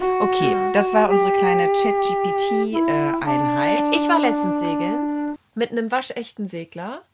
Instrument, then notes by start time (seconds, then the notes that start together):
saxophone
0.00 F#4
1.06 G4
2.69 E4
3.22 D4